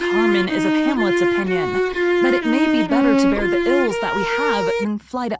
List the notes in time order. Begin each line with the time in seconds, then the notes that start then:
0.00 F4
0.49 D#4
0.97 F4
1.46 F#4
1.94 F4
2.42 D#4
2.89 C#4
3.40 F4
3.88 A#4